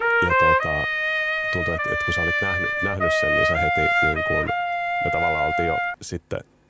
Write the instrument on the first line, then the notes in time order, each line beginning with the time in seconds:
trumpet
0.00 A#4
0.29 C5
0.59 D#5
1.78 D5
2.99 D#5
3.55 F5
4.15 D#5
4.47 F5